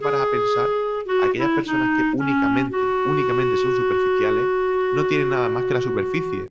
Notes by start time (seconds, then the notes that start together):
0.00 G#4
1.06 F#4
1.37 E4
1.64 D#4
2.15 C#4
2.69 F#4